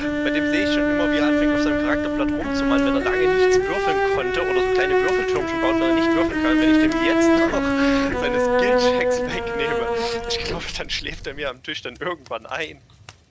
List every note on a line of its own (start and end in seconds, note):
0.00 2.40 D4
2.43 3.00 C#4
3.00 3.60 F#4
3.60 4.19 G4
4.19 5.39 F#4
5.39 6.29 E4
6.31 6.88 D#4
6.88 7.48 E4
7.51 8.11 C#4
8.12 9.29 B3
9.29 10.49 A#3